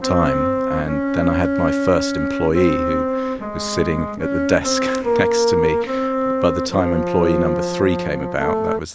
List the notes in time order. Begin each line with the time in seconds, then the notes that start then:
0.00 C4
0.85 C#4
2.53 C4
3.40 G#3
4.17 C#4
4.63 C4
5.03 A#3
5.85 C4
6.70 F3
8.38 A3